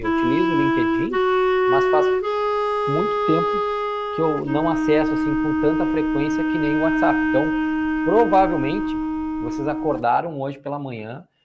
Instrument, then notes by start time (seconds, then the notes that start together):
clarinet
0.02 E4
1.10 F#4
2.21 G#4
4.43 D#4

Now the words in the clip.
Eu utilizo o LinkedIn, mas faz muito tempo que eu não acesso, assim, com tanta frequência que nem o WhatsApp. Então, provavelmente, vocês acordaram hoje pela manhã